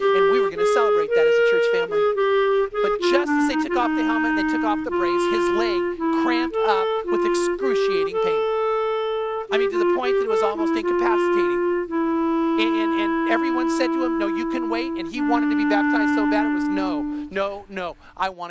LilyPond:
\new Staff \with { instrumentName = "clarinet" } { \time 4/4 \tempo 4 = 111 g'4 gis'4 ais'4. gis'8 | g'4 gis'8 f'8 d'8 dis'16 f'16 dis'4~ | dis'4 f'2 e'4 | a'4 f'4 g'4 a'4~ |
a'4. g'8 f'8 g'8 a'8 e'8 | f'2 e'2~ | e'1 | d'1 | }